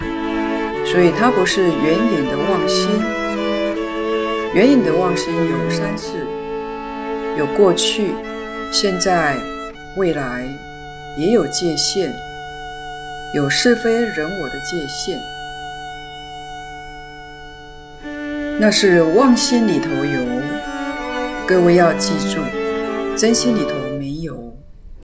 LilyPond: <<
  \new Staff \with { instrumentName = "violin" } { \time 4/4 \tempo 4 = 80 a'4. b'8 cis''4 d''4 | e''8 d''8 cis''4 b'2 | a'2. e''4~ | e''4 fis''2.~ |
fis''1~ | fis''1~ | fis''4 a''4. g''8 fis''4~ | fis''4 e''2 d''4 | }
  \new Staff \with { instrumentName = "violin" } { \time 4/4 e'4 fis'8 gis'8 a'2 | b'4 a'2 gis'4 | a'1~ | a'1~ |
a'1~ | a'1~ | a'1 | b'2 a'8 g'8 fis'4 | }
  \new Staff \with { instrumentName = "viola" } { \time 4/4 cis'4 d'4 e'4 fis'4 | e'2 fis'4 e'8 d'8 | cis'1~ | cis'4 d'2.~ |
d'1~ | d'1~ | d'4 e'8 d'8 e'4 d'4~ | d'2 cis'4 a4 | }
  \new Staff \with { instrumentName = "cello" } { \time 4/4 a4 d4 a4 gis8 fis8 | gis4 a4 d4 e4 | a1~ | a4 d2.~ |
d1~ | d1 | d'4 cis'2 d'8 cis'8 | b8 a8 g4 a4 d4 | }
>>